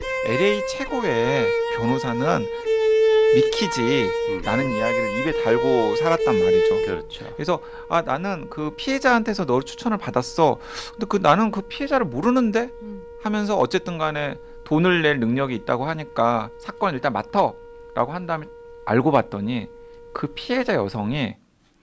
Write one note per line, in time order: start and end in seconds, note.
0.02 0.87 C5
0.87 2.64 A#4
2.64 3.51 A4
3.51 4.39 A#4
4.44 5.29 C5
5.29 6.17 A#4
6.17 7.04 A4
7.04 21.16 A#4